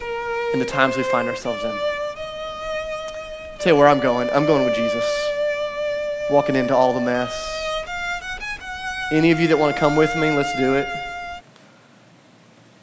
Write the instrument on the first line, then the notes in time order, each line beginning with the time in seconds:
violin
0.00 A#4
0.69 C5
1.44 D5
2.15 D#5
3.58 D5
7.14 D#5
7.86 F5
8.21 F#5
8.40 G#5
8.60 F#5
9.30 F5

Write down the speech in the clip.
In the times we find ourselves in. I'll tell you where I'm going. I'm going with Jesus, walking into all the mess. Any of you that want to come with me, let's do it.